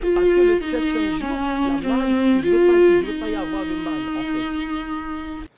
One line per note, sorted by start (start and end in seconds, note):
0.02 0.61 F4
0.61 1.20 D#4
1.20 1.80 C#4
1.82 2.43 C4
2.43 3.03 F4
3.03 5.45 D#4